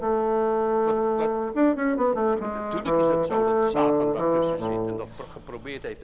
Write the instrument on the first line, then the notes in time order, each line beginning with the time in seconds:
bassoon
0.00 A3
1.55 D4
1.75 C#4
1.96 B3
2.14 A3
2.40 G#3
2.84 E3
3.28 A3
3.72 D3
4.16 E3
4.58 A2